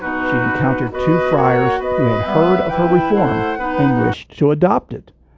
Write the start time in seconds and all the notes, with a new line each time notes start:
0.00 B2 D#4 F#4 B4
0.90 B3 F#4 B4 D#5
1.35 A#3 C#5 F#5
1.79 B3 B4 D#5
2.22 G3 B3 E5
2.47 F#3
2.68 E3 E4 G5
3.12 A3 C5 F#5
3.57 B3 D#4 B4
3.96 F#4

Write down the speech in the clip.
she encountered two friars who had heard of her reform and wished to adopt it.